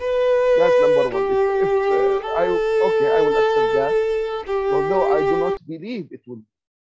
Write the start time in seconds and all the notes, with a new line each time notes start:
0.00 B4
1.12 G4
2.21 A4
4.46 G4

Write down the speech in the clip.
That's number one. If, if uh, I, okay, I will accept that. Although I do not believe it will,